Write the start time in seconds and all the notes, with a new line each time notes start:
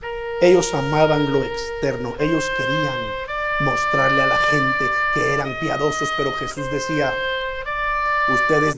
0.02 A#4
2.18 C5
3.27 D5
5.43 D#5
6.57 C5
7.65 D5